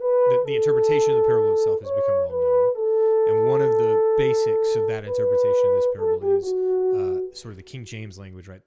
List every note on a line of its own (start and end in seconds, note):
0.00 0.45 B4
0.45 1.82 A4
1.83 2.29 C#5
2.29 2.75 B4
2.75 5.04 A4
5.05 5.97 B4
5.98 6.20 A4
6.21 6.41 G4
6.41 7.33 F#4